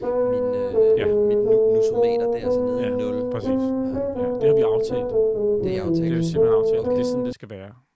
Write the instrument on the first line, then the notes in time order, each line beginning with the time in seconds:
tuba
0.01 B3
0.73 A3
1.00 G#3
1.45 A3
1.93 A#3
2.43 B3
3.43 C4
3.93 C#4
4.15 B3
4.39 A3
4.89 B3
5.11 A3
5.34 G#3
5.61 F#3
5.84 E3
6.34 A3
6.83 B3